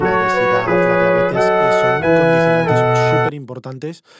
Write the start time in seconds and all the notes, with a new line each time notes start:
0.00 F#3 F#4 A4 C#5
0.33 B4
0.66 F3 G#4 B4 C#5
1.32 F#3 A4 D#5 F#5
2.00 E3 B4 E5 G#5
2.65 B2 A4 D#5 F#5